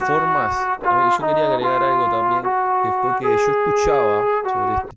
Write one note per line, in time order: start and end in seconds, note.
0.00 0.79 F#4
0.84 1.21 F4
1.21 1.61 D#4
1.63 2.43 F4
2.43 3.23 F#4
3.23 4.44 G#4
4.44 4.85 F#4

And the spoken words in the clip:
formas, a mí, yo quería agregar algo también, que fue que yo escuchaba sobre este